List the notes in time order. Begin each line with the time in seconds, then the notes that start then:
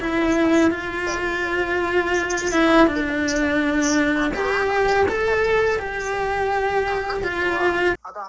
0.00 E4
0.71 F4
2.51 E4
2.87 D4
4.33 G4
5.08 A4
5.79 G4
7.23 F4